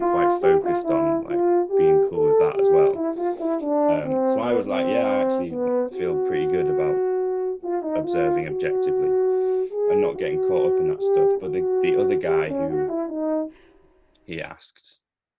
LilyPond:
\new Staff \with { instrumentName = "horn" } { \time 4/4 \tempo 4 = 142 f'4 g'8 f'8 e'4 f'4 | g'4 a'4 g'4 e'8 f'8 | e'8 d'4 c'4 b8 c'4~ | c'4 b4 fis'2~ |
fis'2 f'8 dis'8 f'4 | fis'2. gis'4 | fis'2 g'4 fis'4~ | fis'4 g'8 cis'8 fis'8 e'8 dis'4 | }